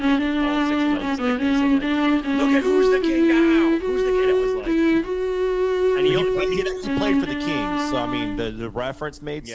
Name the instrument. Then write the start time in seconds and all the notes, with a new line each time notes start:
viola
0.00 C#4
0.18 D4
1.00 C#4
1.18 B3
1.38 C#4
1.81 D4
2.24 C#4
2.61 F#4
3.01 E4
3.80 F#4
4.65 E4
5.03 F#4
6.83 C#4
7.25 D4